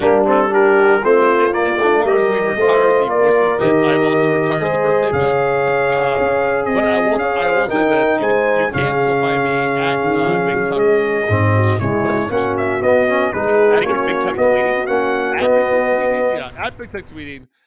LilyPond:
<<
  \new Staff \with { instrumentName = "trumpet" } { \time 4/4 \tempo 4 = 117 g'8 a'8 ais'4 c''4 d''4 | dis''2 d''4 dis''4~ | dis''2 f''2~ | f''4 dis''4 f''4 g''4 |
gis''4 f''2.~ | f''4 dis''2 cis''4 | fis''8 e''8 dis''4 b'4 cis''4 | dis''4 fis''4 dis''2 | }
  \new Staff \with { instrumentName = "horn" } { \time 4/4 d'4 g'4 f'2 | ais'4 c''4 ais'2~ | ais'4 c''4 cis''2~ | cis''4 dis''4 cis''8 c''8 ais'4 |
c''4 gis'2.~ | gis'2~ gis'8 fis'8 e'4 | fis'2 gis'4 fis'4~ | fis'1 | }
  \new Staff \with { instrumentName = "trombone" } { \time 4/4 ais8 c'8 d'4 c'4 ais8 d'8 | g'4 f'2 g'4~ | g'4 gis'2.~ | gis'2. dis'4~ |
dis'4 cis'2.~ | cis'2 c'4 gis4 | cis'4 b8 cis'8 dis'4 cis'4 | b4 cis'4 b2 | }
  \new Staff \with { instrumentName = "tuba" } { \time 4/4 g2 a4 ais8 a8 | g4 a4 ais4 dis4~ | dis4 gis4 cis2 | cis'4 c'4 cis'4 dis'4 |
gis4 cis2~ cis8 dis8 | f8 fis8 gis4 gis,4 cis4 | ais4 b4 gis4 ais4 | b4 ais4 b2 | }
>>